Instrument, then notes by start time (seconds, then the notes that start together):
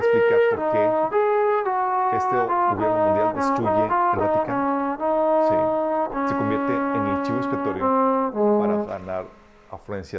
trombone
0.00 A#4
0.56 D#4
1.11 G#4
1.64 F#4
2.48 F4
2.80 D#4
3.34 C#4
3.64 D#4
3.89 F4
4.18 D#4
4.46 C#4
4.98 D#4
6.13 C#4
7.78 C4
8.32 G#3